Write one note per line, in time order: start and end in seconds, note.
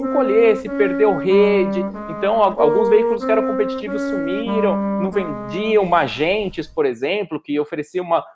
0.00 0.64 C4
0.64 1.28 C#4
1.28 1.91 G3
1.92 2.56 G#3
2.56 3.19 A#3
3.19 3.82 C4
3.85 4.45 C#4
4.45 5.09 G3
5.11 5.74 G#3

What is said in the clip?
encolhesse, perdeu rede. Então, alguns veículos que eram competitivos sumiram, não vendiam magentes, por exemplo, que oferecia uma,